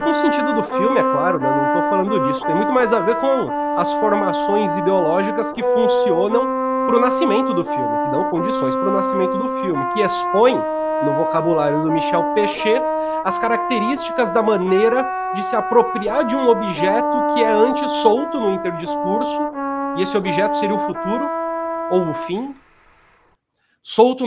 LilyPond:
\new Staff \with { instrumentName = "trombone" } { \time 4/4 \tempo 4 = 86 d'4 c'4 d'4 c'8 d'8 | e'4 d'2. | b4 c'2 d'4 | c'2 f'4 dis'4~ |
dis'4 d'4 dis'4 f'4 | e'4 fis'2 e'4 | d'2 e'4 d'4 | cis'4 d'4 e'2 | }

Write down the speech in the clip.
com o sentido do filme, é claro, né? não estou falando disso. Tem muito mais a ver com as formações ideológicas que funcionam para o nascimento do filme, que dão condições para o nascimento do filme, que expõem, no vocabulário do Michel Pechet, as características da maneira de se apropriar de um objeto que é antes solto no interdiscurso, e esse objeto seria o futuro ou o fim, solto